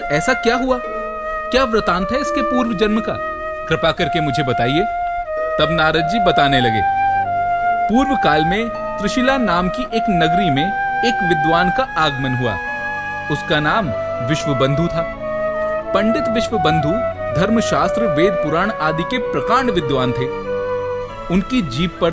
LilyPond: \new Staff \with { instrumentName = "flute" } { \time 4/4 \tempo 4 = 91 f''4 dis''2 d''4 | dis''2 f''2 | dis''4 f''4 g''4 f''4 | g''4 dis''2 f''4 |
g''2 gis''2~ | gis''4 e''2 dis''4 | e''4 fis''8 e''8 dis''16 d''16 dis''8 d''4 | cis''4 b'4 ais'4 b'4 | }